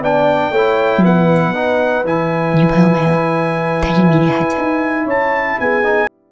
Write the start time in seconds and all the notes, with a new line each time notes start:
0.00 B3 D4 D5 G5
0.49 A3 E4 C#5
1.03 B3 B4 F#5
1.53 D#4
2.03 E3 E4 G#5
4.06 E4
4.57 D#4
5.05 C#4 C#5 A5
5.59 B3 G#4 G#5
5.83 D#4